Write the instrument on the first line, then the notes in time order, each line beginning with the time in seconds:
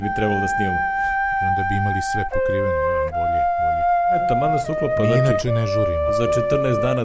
flute
0.00 G5
2.31 C5
3.10 F5
4.64 D#5
5.45 D5